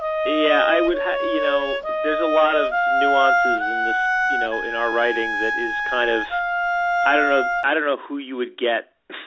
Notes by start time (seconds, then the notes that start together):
0.00 D#5
0.92 C#5
1.82 D#5
2.70 F5
3.59 F#5
4.49 G#5
6.29 F5